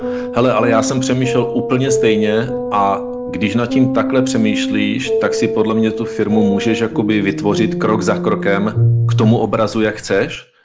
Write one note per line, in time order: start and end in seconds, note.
0.00 0.61 B3
0.61 1.22 C4
1.22 1.83 A#3
1.84 2.45 A3
2.47 3.68 B3
3.68 5.05 C4
5.05 6.27 A3
6.29 6.90 A#3
6.90 7.49 D#3
7.49 8.71 F3
8.75 9.36 A#2